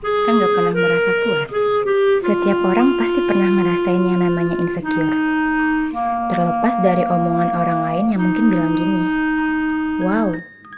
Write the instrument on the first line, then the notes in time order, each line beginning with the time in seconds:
clarinet
0.02 G#4
0.73 A#4
1.50 G#4
1.85 G4
2.21 F4
4.81 D#4
5.92 A#3
8.15 D#4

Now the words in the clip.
kan gak pernah merasa puas. Setiap orang pasti pernah ngerasain yang namanya insecure. Terlepas dari omongan orang lain yang mungkin bilang gini, Wow,